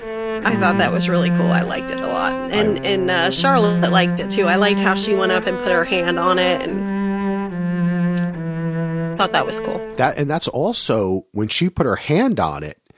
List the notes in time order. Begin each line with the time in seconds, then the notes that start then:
0.00 A3
0.44 G3
0.84 F3
1.68 C4
2.53 C3
3.36 F3
4.19 G3
5.02 A3
5.42 B3
5.83 C4
6.69 G3
7.50 F3
8.34 E3
9.17 A3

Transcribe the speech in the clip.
I mm-hmm. thought that was really cool. I liked it a lot. And, I, and, uh, Charlotte liked it too. I liked how she went up and put her hand on it and thought that was cool. That, and that's also when she put her hand on it,